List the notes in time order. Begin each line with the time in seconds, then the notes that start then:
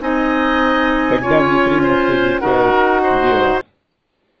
0.00 C4 D#4 D#5 G#5
1.21 C#4 F4 C#5
1.82 C5
2.39 D#4 F#4 A#4 F#5
3.03 C5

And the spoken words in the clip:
Тогда внутри нас возникает вера.